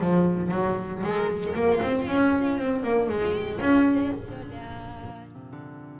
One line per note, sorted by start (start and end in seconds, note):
0.00 0.51 F3
0.51 1.02 F#3
1.03 1.54 G#3
1.55 1.80 A#3
1.82 2.07 C4
2.07 2.58 C#4
2.58 2.83 C4
2.83 3.09 A#3
3.09 3.60 G#3
3.60 4.11 C#4